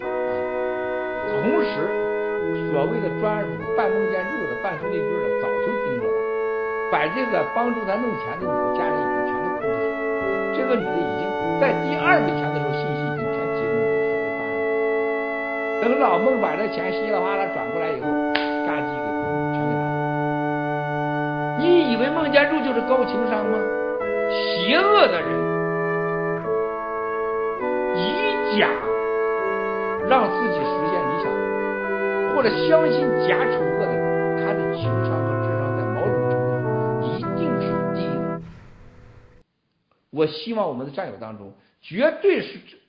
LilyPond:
<<
  \new Staff \with { instrumentName = "trumpet" } { \time 4/4 \tempo 4 = 50 b'2. cis''4 | b'4 cis''2 d''4 | e''4 fis''2 e''4~ | e''2. fis''4~ |
fis''1 | e''4 d''4 cis''4 b'4 | cis''4 d''8 cis''8 b'4. a'8 | g'4 fis'2 e'4 | }
  \new Staff \with { instrumentName = "horn" } { \time 4/4 fis'4 gis'2 a'4 | b'4 a'2 fis'4 | a'1~ | a'1~ |
a'2. b'4~ | b'4 gis'4 a'4 fis'8 gis'8 | a'2~ a'8 g'8 fis'4 | e'2 dis'4 b4 | }
  \new Staff \with { instrumentName = "trombone" } { \time 4/4 dis'2 e'2~ | e'2. d'4 | cis'4 d'2 cis'4~ | cis'2. d'4~ |
d'1 | e'2. d'4 | e'4 d'4. e'8 b4~ | b4 c'4 b8 a8 g4 | }
  \new Staff \with { instrumentName = "tuba" } { \time 4/4 b4 gis4 e4 a4 | gis4 a2 b4 | a8 g8 fis8 e8 d4 a4~ | a2. d'4 |
d2 d'8 cis'8 b8 a8 | gis4 e4 a4 b4 | a8 g8 fis4 g4 dis4 | e4 a,4 b,4 e4 | }
>>